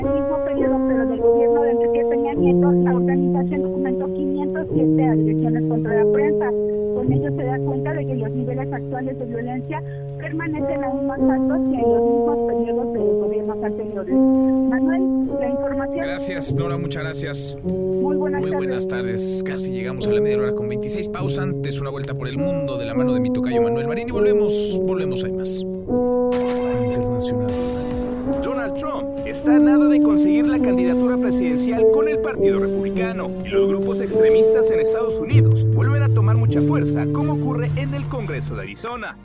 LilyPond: \new Staff \with { instrumentName = "tuba" } { \time 4/4 \tempo 4 = 51 cis'8 c'8 ais4 f4 fis4 | dis4 gis4 cis2~ | cis4 cis'8 c'8 ais4 gis4 | c'4 cis'4 cis4 fis4~ |
fis4 gis4 cis4 cis'8 b8 | ais8 gis8 fis4 b2 | cis'4 d'4 b4 a8 g8 | fis8 g8 a4 a,4 d4 | }